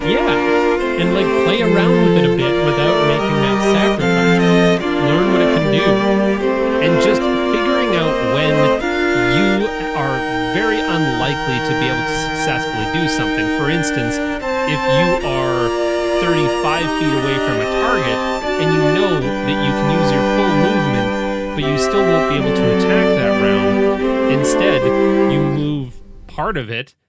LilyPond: <<
  \new Staff \with { instrumentName = "violin" } { \time 4/4 \tempo 4 = 75 ais'4 c''2 d''4 | dis''4 f''8 dis''8 d''2 | c''4 d''4 dis''4 f''4 | g''1~ |
g''2 a''4 ais''4~ | ais''2 a''2 | g''2. e''4 | d''2 c''2 | }
  \new Staff \with { instrumentName = "violin" } { \time 4/4 f'4. g'8 a'4 ais'4~ | ais'4 a'4 f'4 g'4~ | g'8 f'4. c''4 ais'4~ | ais'1~ |
ais'2 c''4 d''4~ | d''4 dis''2 d''4 | b'2. g'4 | a'4 g'4. fis'8 g'4 | }
  \new Staff \with { instrumentName = "viola" } { \time 4/4 d'4 c'4 f'2 | g'4 c'4 d'8 c'8 ais4 | c'4. ais4 a8 f'4 | dis'1~ |
dis'2. f'4~ | f'4 g'2 fis'4 | d'2. c'4~ | c'4 b4 c'8 d'8 e'4 | }
  \new Staff \with { instrumentName = "cello" } { \time 4/4 ais4 a4 f4 ais8 a8 | g4 f4 ais8 a8 g4 | a4 ais4 c'4 d'4 | dis'2 dis2 |
dis'4 d'4 c'4 ais4~ | ais4 dis'8 d'8 c'4 d'4 | g2. c'4 | fis4 g4 a4 g4 | }
>>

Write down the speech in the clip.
Yeah. And like play around with it a bit without making that sacrifice. Learn what it can do. And just figuring out when you are very unlikely to be able to successfully do something. For instance, if you are 35 feet away from a target and you know that you can use your full movement, but you still won't be able to attack that round, instead, you move part of it